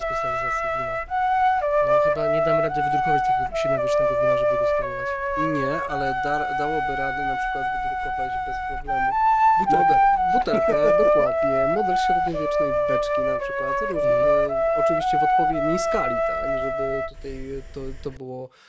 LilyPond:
\new Staff \with { instrumentName = "flute" } { \time 4/4 \tempo 4 = 112 e''2 fis''4 d''4 | e''4 fis''4. e''8 d''4~ | d''4 cis''2 fis''4~ | fis''1~ |
fis''8 g''8 a''4 g''4 fis''8 e''8 | d''4 e''4 fis''4 d''4~ | d''4 cis''4 d''4 e''4 | fis''4 e''2. | }